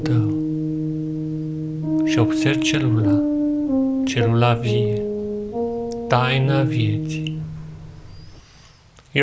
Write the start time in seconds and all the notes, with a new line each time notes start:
0.00 D#3
1.82 D#4
3.01 D4
3.66 C4
4.17 A#3
4.63 G#3
5.52 A#3
6.43 D#3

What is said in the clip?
tău. Și observi celula, celula vie, taina vieții. Îi